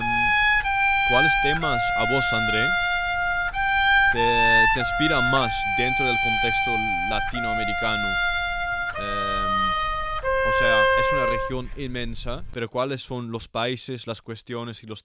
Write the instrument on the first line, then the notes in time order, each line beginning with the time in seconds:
oboe
0.00 G#5
0.64 G5
1.60 F5
3.53 G5
4.15 A5
4.79 F5
5.40 G5
7.33 F5
8.94 D#5
10.23 C5